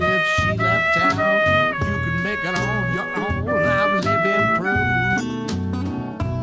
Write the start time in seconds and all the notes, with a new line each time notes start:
0.00 D#5
0.58 E5
1.17 D#5
1.72 C#5
3.46 D5
4.04 E5
4.64 F#5